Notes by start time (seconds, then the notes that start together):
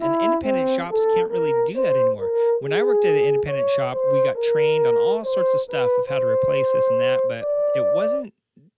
0.00 E4
0.42 C4
0.90 A4
1.29 A#4
1.74 C5
2.19 A#4
2.61 G#4
3.46 C#5
3.92 C5
4.34 A#4
5.23 C5
5.68 B4
6.06 C5
7.40 D5